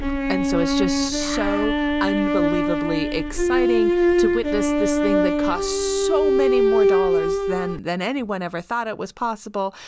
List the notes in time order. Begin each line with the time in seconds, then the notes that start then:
0.00 C#4
1.12 D4
3.36 F4
4.43 D4
5.54 G4